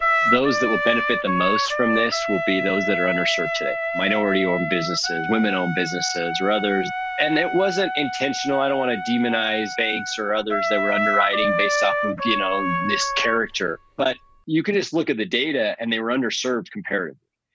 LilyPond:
\new Staff \with { instrumentName = "trumpet" } { \time 4/4 \tempo 4 = 143 e''4 d''2 cis''4 | d''4 e''2.~ | e''1 | fis''1~ |
fis''1~ | fis''1~ | fis''4 e''2 d''4~ | d''4 cis''2. | }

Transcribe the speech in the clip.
Those that will benefit the most from this will be those that are underserved today minority owned businesses, women owned businesses, or others. And it wasn't intentional. I don't want to demonize banks or others that were underwriting based off of, you know, this character. But you can just look at the data and they were underserved comparatively